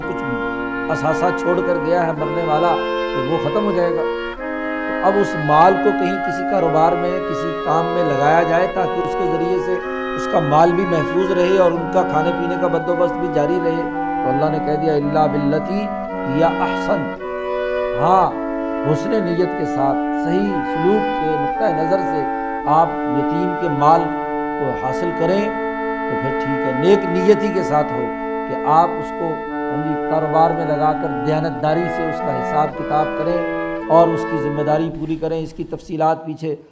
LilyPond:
<<
  \new Staff \with { instrumentName = "flute" } { \time 4/4 \tempo 4 = 55 ais'2 c''4 cis''4 | dis''4 f''4. dis''8 f''4 | fis''8. gis''2 fis''4~ fis''16~ | fis''8. g''8 fis''8 e''2 d''16~ |
d''8. e''4 fis''4 g''4~ g''16~ | g''8. fis''2 e''4~ e''16~ | e''2. fis''4~ | fis''4 e''4 d''4 cis''4 | }
  \new Staff \with { instrumentName = "oboe" } { \time 4/4 f'2 c''4. ais'8 | gis'2 cis''2~ | cis''4 dis''8. cis''8 b'8 ais'4 b'16~ | b'2~ b'8. ais'4 b'16~ |
b'8. a'2 b'4 a'16~ | a'1~ | a'1~ | a'4 gis'8 a'8 b'8 gis'8 a'4 | }
  \new Staff \with { instrumentName = "clarinet" } { \time 4/4 cis'2 f'2 | dis'4 cis'4 gis'2 | fis'4.~ fis'16 f'4 cis'4 d'16~ | d'4.~ d'16 cis'8 b8 cis'4 fis'16~ |
fis'8. e'4 d'2 e'16~ | e'8. d'2 cis'4~ cis'16~ | cis'2. d'4 | cis'4 b4 e'2 | }
  \new Staff \with { instrumentName = "bassoon" } { \time 4/4 ais,4 ais4 a4 ais4 | c'4 cis'2 b4 | ais4 c'8. cis'4 fis4 b16~ | b8. e8 fis8 g4 fis4 b16~ |
b8. cis'4 d'4 b4 cis'16~ | cis'8. d'4 d4 a4~ a16~ | a2. d4~ | d4 e8 fis8 gis8 e8 a4 | }
>>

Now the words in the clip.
کچھ اثاثہ چھوڑ کر گیا ہے مرنے والا، تو وہ ختم ہو جائے گا۔ تو اب اس مال کو کہیں کسی کاروبار میں، کسی کام میں لگایا جائے تاکہ اس کے ذریعے سے اس کا مال بھی محفوظ رہے اور ان کا کھانے پینے کا بندوبست بھی جاری رہے۔ تو اللہ نے کہہ دیا، اللہ بلتی یا احسن ہاں حسن نیت کے ساتھ صحیح سلوک کے نقطۂ نظر سے آپ یتیم کے مال کو حاصل کریں تو پھر ٹھیک ہے، نیک نیتی کے ساتھ ہو کہ آپ اس کو ہاں جی کاروبار میں لگا کر دیانت داری سے اس کا حساب کتاب کریں اور اس کی ذمہ داری پوری کریں۔ اس کی تفصیلات پیچھے